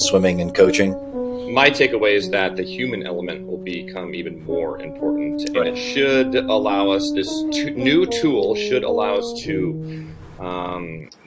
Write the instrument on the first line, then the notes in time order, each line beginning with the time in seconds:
tuba
0.00 C#4
0.58 D4
0.84 C#4
1.12 B3
1.66 C#4
2.20 F#3
4.48 C#4
4.99 D4
5.54 B3
6.11 C4
6.67 D4
7.27 D#4
7.47 D4
7.78 C4
8.07 A#3
8.32 G#3
8.85 A#3
9.45 D#3